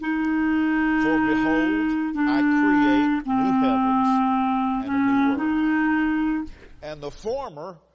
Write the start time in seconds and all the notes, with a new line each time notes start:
0.00 D#4
2.14 D4
3.25 C4
4.85 C#4
5.36 D#4